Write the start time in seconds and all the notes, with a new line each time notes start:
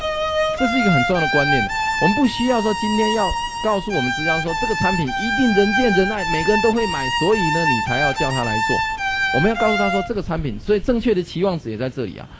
0.00 D#5
0.57 F5
1.14 G5
1.68 A5
2.23 A#5
3.89 G5
4.47 A5
5.06 G5
6.17 A5
6.76 A#5
7.32 A5
7.86 G5
8.15 A5
8.29 A#5
8.43 A5
8.97 G5
9.54 F5